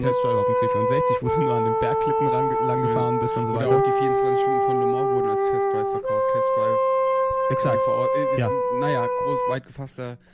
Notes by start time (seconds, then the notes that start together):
0.00 B4
1.21 A4
3.61 G4
6.02 C5
8.41 B4